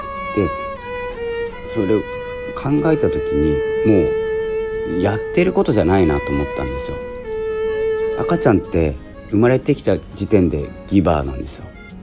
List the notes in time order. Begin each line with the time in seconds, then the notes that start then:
0.00 C#5
0.76 B4
1.15 A#4
1.52 B4
2.69 A4
5.72 B4
7.23 A4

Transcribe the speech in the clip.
でそれを考えた時にもうやってることじゃないなと思ったんですよ。赤ちゃんって生まれてきた時点でギバーなんですよ。